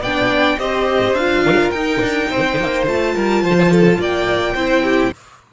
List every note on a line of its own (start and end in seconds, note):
0.00 0.57 B3
0.00 0.58 D4
0.00 0.58 D5
0.00 0.58 G5
0.58 1.13 C4
0.58 1.15 G4
0.58 1.44 C5
0.58 1.15 D#5
1.13 1.70 D4
1.13 1.75 F4
1.13 1.70 F5
1.45 2.29 A#4
1.70 2.00 D#4
1.70 2.86 D#4
1.70 2.83 G5
2.00 2.28 D4
2.29 2.58 C4
2.29 3.15 C5
2.58 2.86 A#3
2.86 3.15 A3
2.86 4.56 F4
2.86 4.01 A5
3.15 3.43 G3
3.15 3.43 A#4
3.43 3.98 F3
3.43 3.71 C5
3.71 3.99 A4
3.98 4.54 A#3
3.98 4.54 D5
3.98 5.12 G5
4.54 5.11 C4
4.54 5.12 E4
4.54 4.82 C5
4.83 5.11 G4